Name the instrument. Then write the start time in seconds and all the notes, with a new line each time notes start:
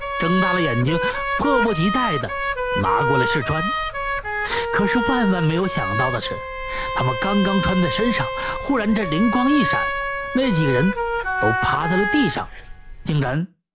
oboe
0.00 C#5
0.87 B4
1.13 C#5
1.42 A#4
1.67 D#5
2.28 C#5
2.55 B4
2.84 A#4
3.40 D#5
3.93 C#5
4.23 G#4
4.49 A#4
5.62 C#5
6.21 C5
9.01 C#5
10.41 B4
10.95 A#4
11.24 F#4
11.81 G#4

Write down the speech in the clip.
睁大了眼睛，迫不及待的拿过来试穿。可是万万没有想到的是，他们刚刚穿在身上，忽然这灵光一闪，那几个人都趴在了地上，竟然